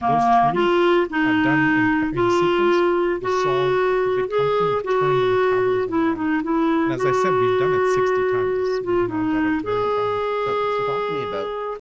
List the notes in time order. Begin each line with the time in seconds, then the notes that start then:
0.01 A#3
0.53 F4
1.10 D#4
2.13 F4
3.21 F#4
4.28 G#4
4.84 F#4
5.88 E4
6.15 D#4
6.43 E4
6.95 F#4
8.83 F4
9.08 D#4
9.63 G#4